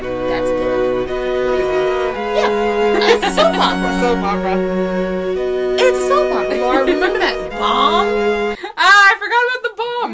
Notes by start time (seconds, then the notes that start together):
0.00 B2 D#4 F#4 B4
1.06 B3 F#4 B4 D#5
1.60 A#3
2.12 G#3 G#4 F5
3.19 F#3 C#4 A#4 F#5
4.26 F#4 C#5
5.34 B3 B4 D#5
6.44 A#3
7.50 G#3 G#4 F5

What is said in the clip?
that's good. that's lazy. Yeah, it's a soap opera. it's a Soap opera. it's a soap opera. Laura, remember that bomb? Ah, I forgot about the bomb.